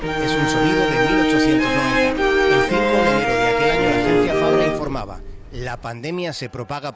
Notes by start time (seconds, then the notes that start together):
0.00 D#3 D#4 A#4 G5
1.09 D#4
1.57 C4 C5 G#5
2.15 A#3 G4 G5
2.67 G#3 C5 F5
3.22 A#3 A#4
3.73 A#2 D4
4.02 G#4
4.27 D#3 A#3 G4 D#5